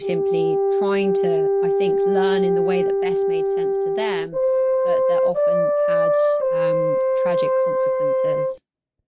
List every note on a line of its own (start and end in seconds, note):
0.00 4.29 G4
4.32 5.35 C5
5.35 6.40 D5
6.40 8.55 C5